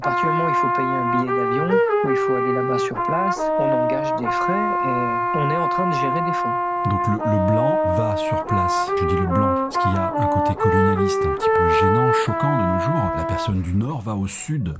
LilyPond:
\new Staff \with { instrumentName = "trombone" } { \time 4/4 \tempo 4 = 142 f'2. g'4 | ais'8 gis'8 g'2 f'4 | dis'2 f'2~ | f'1~ |
f'4 dis'2. | f'4 g'4 c'4 f'8 e'8 | d'4 a'4 g'4 a'4~ | a'4 e'2. | }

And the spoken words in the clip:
partir du moment où il faut payer un billet d'avion, où il faut aller là-bas sur place, on engage des frais et on est en train de gérer des fonds. Donc le, blanc va sur place. Je dis le blanc parce qu'il y a un côté colonialiste un petit peu gênant, choquant de nos jours. La personne du Nord va au Sud